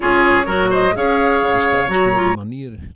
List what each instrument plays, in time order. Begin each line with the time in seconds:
0.00 bassoon C#4, clarinet F4, oboe G#4, flute C#5
0.45 bassoon F#3, clarinet F#4, oboe A#4
0.70 oboe C5, flute D#5
0.94 bassoon C#4, clarinet G#4, oboe C#5, flute F5
1.41 bassoon C#3
1.88 bassoon F#3, clarinet F#4, flute A#5
2.14 clarinet F4